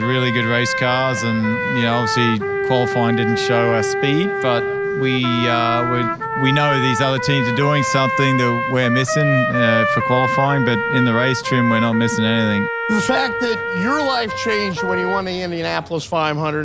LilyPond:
\new Staff \with { instrumentName = "trumpet" } { \time 4/4 \tempo 4 = 126 c''2. b'4 | a'4 g'2.~ | g'2. e'4~ | e'4 a'2 b'4 |
c''2~ c''8 d''8 dis''4 | d''4 c''4 ais'2 | c''4 ais'2.~ | ais'2 c''4 ais'4 | }